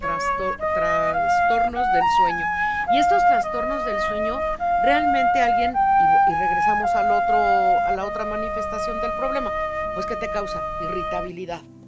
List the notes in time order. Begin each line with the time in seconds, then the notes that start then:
0.01 C#5
0.58 D#5
1.12 F5
1.74 F#5
2.01 A#5
2.28 G#5
2.86 F5
3.42 D#5
4.58 F5
5.73 G5
6.29 G#5
6.82 F5
7.99 D#5